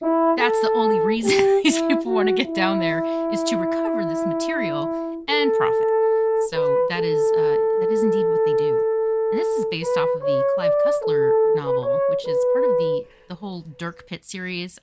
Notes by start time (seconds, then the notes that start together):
0.01 E4
0.38 A4
1.23 G4
1.64 E4
2.05 F#4
2.43 E4
5.28 A4
6.52 B4
6.95 A4
9.80 B4
10.20 C#5
10.61 D5
11.02 A4
11.63 B4
11.82 C#5
12.24 B4